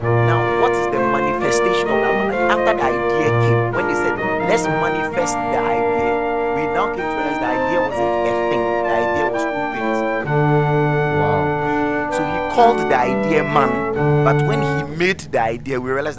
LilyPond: <<
  \new Staff \with { instrumentName = "trumpet" } { \time 4/4 \tempo 4 = 129 d''2 c''4 d''4 | dis''4 f''8 dis''8 d''2 | ais'4 dis''8 f''8 g''4 f''4~ | f''2. g''4 |
a''4 ais''2 a''4 | g''2 fis''2~ | fis''2 g''4 fis''4 | e''2 fis''2 | }
  \new Staff \with { instrumentName = "horn" } { \time 4/4 ais'2 c''4 ais'4~ | ais'4 c''4 ais'2 | f'4 ais'2.~ | ais'1 |
c''4 d''2.~ | d''4 cis''4 a'2~ | a'2 b'4 fis'4 | b'4 a'2. | }
  \new Staff \with { instrumentName = "saxophone" } { \time 4/4 f'1 | g'4 f'2. | d'4 dis'2 d'4~ | d'2. dis'4~ |
dis'4 f'2. | e'8 d'8 e'4 d'2~ | d'1~ | d'4 cis'4 d'4 cis'4 | }
  \new Staff \with { instrumentName = "double bass" } { \time 4/4 ais,4 ais4 a4 ais4 | a8 g8 a4 ais4 ais,4 | gis4 fis8 f8 dis4 ais4~ | ais2. dis'8 d'8 |
c'4 ais2.~ | ais4 a4 d2~ | d4 d'4 b4 a4 | g4 a4 d2 | }
>>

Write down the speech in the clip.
Now, what is the manifestation of that man? Like after the idea came, when they said, let's manifest the idea, we now came to realize the idea wasn't a thing, the idea was two things. Wow. So he called the idea man, but when he made the idea, we realized